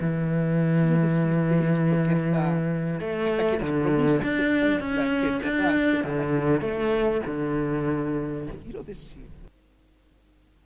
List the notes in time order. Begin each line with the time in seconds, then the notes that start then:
0.00 E3
3.00 A3
3.61 D3
4.23 D4
4.80 C#4
5.42 D4
6.03 D3
6.60 A3
7.26 D3